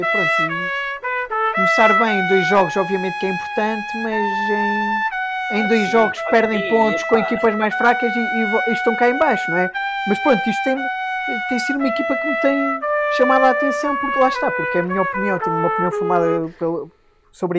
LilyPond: \new Staff \with { instrumentName = "trumpet" } { \time 4/4 \tempo 4 = 117 e''4 cis''4 b'8 a'8 e''4 | fis''4 gis''2. | a''2 fis''2 | e''2. fis''4~ |
fis''2. g''4~ | g''4 fis''2 e''4~ | e''4 d''2 cis''4 | b'4 cis''8 b'8 a'4 gis'4 | }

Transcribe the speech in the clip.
Pronto, e começar bem em dois jogos, obviamente que é importante, mas em, em dois sim, jogos perdem pontos com equipas mais fracas e, e, e, estão cá em baixo, não é? Mas pronto, isto tem, tem sido uma equipa que me tem chamado a atenção porque lá está, porque é a minha opinião, tenho uma opinião formada pelo, sobre